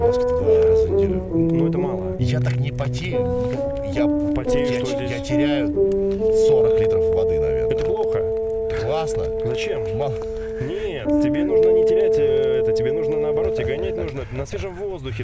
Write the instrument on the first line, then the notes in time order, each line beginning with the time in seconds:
tuba
0.00 B3
0.44 A3
0.89 G3
1.07 F#3
1.30 E3
1.75 F#3
2.18 B2
3.11 B3
3.54 C#4
3.95 D4
4.45 B3
4.86 C#4
5.29 D4
5.74 G3
6.18 A3
11.04 D4
11.47 A3